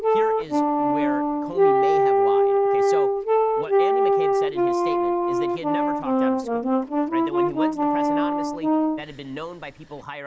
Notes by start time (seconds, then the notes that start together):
0.00 A4
0.46 D4
1.53 G4
3.24 A4
3.65 G4
4.50 F4
5.59 D4
6.02 C4
6.44 A#3
6.63 C4
6.87 D4
7.08 E4
7.29 F4
7.52 D#4
7.73 D4
8.59 D#4